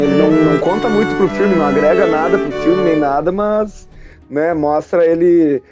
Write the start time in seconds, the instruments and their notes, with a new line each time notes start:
0.00 cello F#3, viola A3, violin A4 D5
0.30 cello E3, violin G4 E5
0.62 cello D3, viola D4, violin F#4 F#5
1.26 cello G3, violin B4 E5
1.88 cello A3, viola C#4, violin A4
2.20 violin G4
2.49 cello D3, viola A3, violin F#4 D5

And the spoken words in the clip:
Ele não, não conta muito pro filme, não agrega nada pro filme nem nada, mas. Né, mostra ele.